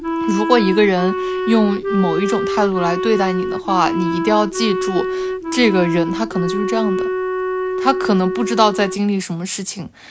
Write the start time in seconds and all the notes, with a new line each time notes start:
0.00 E4
0.94 F#4
1.81 G4
2.71 F#4
3.64 E4
4.50 F#4
5.40 E4
6.29 F#4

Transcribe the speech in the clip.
如果一个人用某一种态度来对待你的话，你一定要记住，这个人他可能就是这样的，他可能不知道在经历什么事情。